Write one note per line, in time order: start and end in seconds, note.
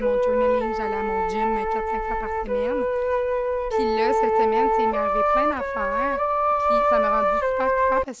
0.00 0.60 B4
0.60 2.46 A4
2.47 3.70 B4
3.70 4.92 A4
4.92 5.54 D5
5.58 6.17 C#5
6.17 7.41 D5
7.41 8.03 C5